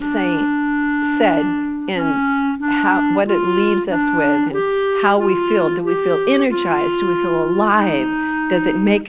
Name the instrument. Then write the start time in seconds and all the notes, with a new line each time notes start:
clarinet
0.00 D4
1.94 C#4
2.58 D4
3.25 F4
3.87 D4
4.51 G4
5.16 F4
5.83 G4
6.48 F4
7.72 D#4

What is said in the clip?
say, said and how, what it leaves us with and how we feel. Do we feel energized? Do we feel alive? Does it make